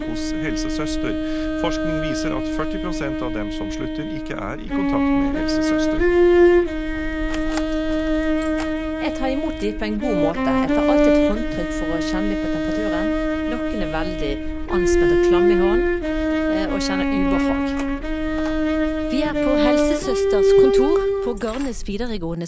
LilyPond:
\new Staff \with { instrumentName = "viola" } { \time 4/4 \tempo 4 = 90 dis'1~ | dis'2. cis'4 | dis'4 f'4 dis'2~ | dis'2. d'8 c'8 |
d'4 dis'2.~ | dis'2 f'2 | dis'4 cis'2 dis'4~ | dis'4 d'4 g'2 | }